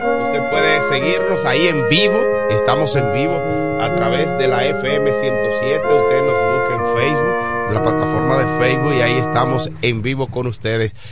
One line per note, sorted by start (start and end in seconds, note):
0.00 0.49 A#3
0.00 0.51 C#4
0.00 1.46 C#5
0.00 0.97 F5
0.51 0.99 G#3
0.51 1.00 F4
0.99 1.95 F#3
0.99 1.95 A#4
0.99 2.93 D#5
1.49 1.73 C5
1.74 1.94 A#4
1.94 2.92 G#3
1.94 5.82 G#4
1.94 2.89 C5
2.89 3.40 C#3
2.89 4.83 C#5
2.89 4.86 F5
3.40 3.89 D#3
3.89 4.37 F3
4.37 4.86 G3
4.86 5.82 G#3
4.86 6.80 C5
4.86 5.82 D#5
5.82 6.77 A3
5.82 7.74 F4
5.82 6.77 F5
6.77 7.74 A#3
6.77 9.72 A#4
6.77 7.74 D5
7.74 9.69 D#3
7.74 9.68 F#4
7.74 9.69 D#5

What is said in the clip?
Usted puede seguirnos ahí en vivo. Estamos en vivo a través de la FM 107. Usted nos busca en Facebook, la plataforma de Facebook, y ahí estamos en vivo con ustedes.